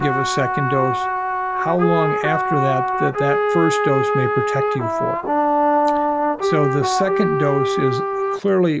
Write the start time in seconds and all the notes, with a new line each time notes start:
0.00 F#4
1.78 G#4
2.23 F#4
3.13 G#4
4.79 E4
5.26 D4
6.40 G4
6.81 F#4
7.06 G4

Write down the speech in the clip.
give a second dose how long after that that that first dose may protect you for. So the second dose is clearly